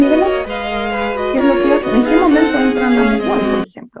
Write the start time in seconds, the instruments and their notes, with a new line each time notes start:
0.00 cello B3, viola F#4, violin D#5
0.23 cello A#3, violin C#5
0.44 cello G#3, viola B4, violin D#5 F5
0.69 viola A#4
0.90 viola G#4, violin B4
1.14 viola F#4, violin D#5
1.36 cello A#3, viola F4, violin A#4 C#5
1.62 violin G#4
1.82 cello B3, viola D#4, violin F#4 D#5
2.04 violin G#4 F5
2.30 cello C4, violin A4 F#5
2.54 violin G#4
2.74 viola C#4, cello C#4, violin F5
3.19 cello G#3, viola C4, violin D#5
3.42 violin F#4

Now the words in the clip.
nivelar? ¿Qué es lo que hacen? ¿En qué momento entran la mutual, por ejemplo,